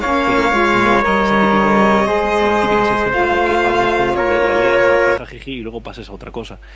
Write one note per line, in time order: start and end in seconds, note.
0.00 0.52 A#3
0.00 0.51 C#4
0.00 2.07 C#5
0.00 1.03 F5
0.51 1.03 G#3
0.51 1.02 F4
1.02 2.08 G3
1.02 2.04 A#4
1.02 3.12 D#5
2.04 3.12 G#3
2.04 3.07 G#4
2.04 4.14 C5
3.11 4.13 A3
3.11 5.17 F4
3.11 4.15 F5
4.13 5.17 A#3
4.13 5.18 A#4
4.13 5.18 C#5